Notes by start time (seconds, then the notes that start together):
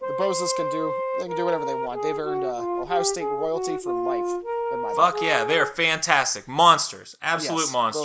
0.00 C5
1.25 A#4
1.90 G#4
2.21 F#4
2.53 F4
2.86 G4
3.16 G#4
3.50 F#4
3.81 F4
4.42 A#4
5.10 G#4